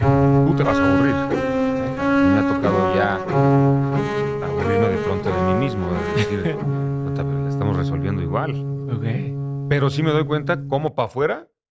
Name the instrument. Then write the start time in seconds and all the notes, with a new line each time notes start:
double bass
0.01 C#3
0.64 C#4
1.34 C4
1.97 C#4
2.65 F#3
3.31 C#3
3.95 G#3
4.63 A#3
4.94 G#3
5.28 F#3
5.95 G#3
6.61 C#3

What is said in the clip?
Tú te vas a aburrir. a mí me ha tocado ya aburrirme de pronto de mí mismo, de decir, pero la estamos resolviendo igual. Pero sí me doy cuenta cómo para afuera